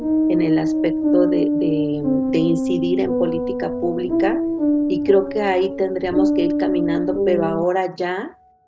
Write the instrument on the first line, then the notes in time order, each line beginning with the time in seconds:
tuba
0.00 D#4
1.01 D4
2.03 C4
3.06 B3
4.09 E4
4.58 D4
5.05 C#4
6.12 D4
7.14 G3